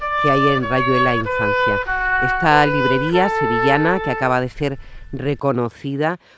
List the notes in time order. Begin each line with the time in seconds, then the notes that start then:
0.00 D5
0.61 C#5
1.25 B4
1.86 F#4
2.51 B4
3.12 A4